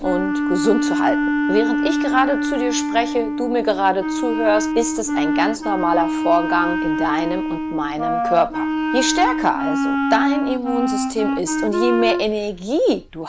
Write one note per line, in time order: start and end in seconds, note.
0.00 3.97 D4
3.97 5.03 D#4
5.03 5.56 D4
5.59 7.96 D#4
7.96 8.49 A#3
8.50 9.53 D#4
9.53 10.59 C#4
10.60 11.13 C4
11.13 11.39 C#4
11.43 11.69 D#4
11.69 12.22 F4